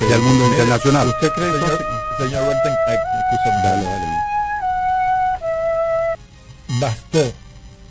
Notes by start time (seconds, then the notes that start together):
0.00 B4
0.77 D#5
2.31 E5
3.03 F#5
3.83 G#5
4.59 F#5
5.40 E5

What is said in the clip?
del mundo internacional. ¿Usted cree señor, señor Berten, eh, escúchame. Dale, dale. Bastó